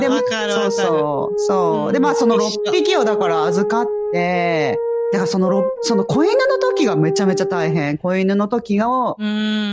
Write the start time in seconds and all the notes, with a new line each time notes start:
0.00 B4
0.37 A#4
1.09 G#4
1.82 A#4
2.50 G#4
4.31 A#4
5.42 C5
5.76 A#4
6.08 G#4
6.45 G4